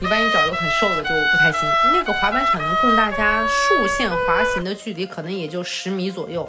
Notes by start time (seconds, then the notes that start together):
0.03 D#5
0.52 E5
1.04 F#5
1.52 E5
2.05 F#5
2.31 E5
2.59 D#5
3.10 C#5
4.09 B4